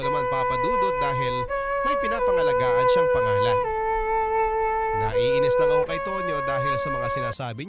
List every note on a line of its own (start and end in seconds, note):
0.01 1.47 B4
1.48 2.18 C#5
2.18 3.64 B4
3.64 5.10 A4
5.12 5.85 B4
5.87 7.33 C#5